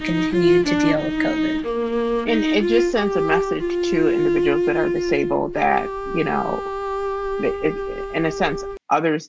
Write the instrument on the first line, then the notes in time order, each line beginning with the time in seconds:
viola
0.00 D#4
0.32 F4
0.64 D4
0.98 D#4
1.63 A#3
2.27 D#4
2.60 F4
2.96 G4
3.59 F4
5.53 G4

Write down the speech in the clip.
continue to deal with COVID. And it just sends a message to individuals that are disabled that, you know, it, in a sense, others